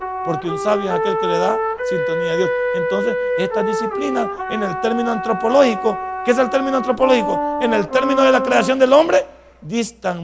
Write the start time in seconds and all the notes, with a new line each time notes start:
0.00 F#4
0.47 G4
0.89 A4
1.77 B4
3.50 A4
3.91 G4
4.37 F#4
7.00 D4
7.87 C4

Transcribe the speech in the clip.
porque un sabio es aquel que le da sintonía a Dios. Entonces, estas disciplinas, en el término antropológico, ¿qué es el término antropológico? En el término de la creación del hombre, distan